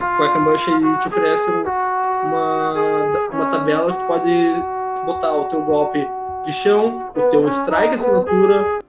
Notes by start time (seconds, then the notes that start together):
0.00 F4
0.83 F#4
1.11 G#4
1.65 F#4
2.74 G#4
3.31 C#4
3.87 F#4
7.15 B3
7.43 C#4
7.69 D#4
8.01 B3
8.26 G#4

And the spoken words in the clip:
Quackenbush ele te oferece um, uma, uma tabela que tu pode botar o teu golpe de chão, o teu strike assinatura,